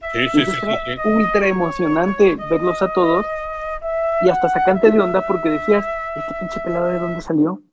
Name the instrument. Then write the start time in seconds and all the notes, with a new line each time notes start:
flute
0.01 E5
0.96 D#5
1.41 C#5
2.37 D#5
3.81 E5
4.26 F#5
4.74 E5